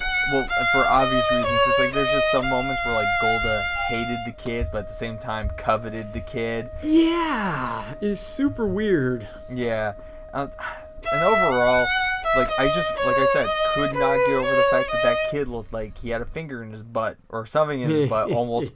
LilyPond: \new Staff \with { instrumentName = "violin" } { \time 4/4 \tempo 4 = 125 fis''4 f''4 dis''4 cis''4 | dis''4 f''2.~ | f''4 dis''2.~ | dis''1~ |
dis''1~ | dis''2. e''4 | fis''4. e''8 dis''4 cis''4 | dis''4 b'4 cis''4 dis''4 | }